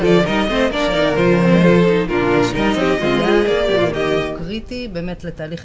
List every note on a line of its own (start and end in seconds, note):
0.00 0.24 F3
0.00 0.23 F4
0.00 0.23 A4
0.00 0.26 D5
0.24 0.48 G3
0.24 0.48 D#4
0.24 0.47 A#4
0.24 0.72 D#5
0.48 0.70 A3
0.48 0.71 C4
0.48 0.71 C5
0.70 1.16 A#3
0.70 0.92 D4
0.70 1.62 A#4
0.70 1.15 D5
0.92 1.15 D#4
1.15 2.08 F3
1.15 1.40 F4
1.15 2.07 C5
1.42 1.62 C4
1.62 1.85 F4
1.62 2.08 A4
1.86 2.09 D#4
2.07 2.55 A#2
2.07 2.51 D4
2.07 2.53 F4
2.07 2.53 A#4
2.51 2.74 G3
2.51 2.97 D#4
2.51 2.76 A#4
2.51 3.46 D#5
2.74 2.97 C4
2.74 3.00 G4
2.99 3.45 G#3
2.99 3.24 C4
2.99 3.23 F4
3.24 3.46 F3
3.24 3.67 G#4
3.46 4.38 A#3
3.46 3.69 A#3
3.46 3.92 D5
3.67 3.91 A#2
3.67 3.78 G4
3.78 3.89 F4
3.91 4.37 D#3
3.91 4.39 G4
3.91 4.39 D#5